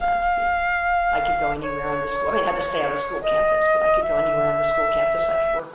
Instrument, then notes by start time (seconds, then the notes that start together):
flute
0.00 F5
1.62 C#5
3.22 D#5
4.01 E5